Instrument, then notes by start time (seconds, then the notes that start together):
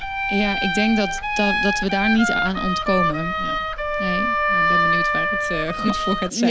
oboe
0.00 G5
1.22 G#5
1.88 G5
2.18 F5
2.53 D#5
2.85 D5
3.12 D#5
3.77 D5
5.67 D#5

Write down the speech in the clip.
Ja, ik denk dat, dat, dat we daar niet aan ontkomen. Ja. Nee. Nou, ik ben benieuwd waar het eh, goed voor gaat zijn.